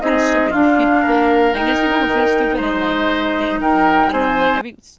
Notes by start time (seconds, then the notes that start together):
0.00 C4 D#4 G#4 D#5
0.49 D4 F4 F5
1.02 A#3 A#4
1.53 D#4 G5
2.06 D#3
2.56 G#3 C5 D#5
3.59 D#4 A#4 G5
4.11 C4 C5 G#5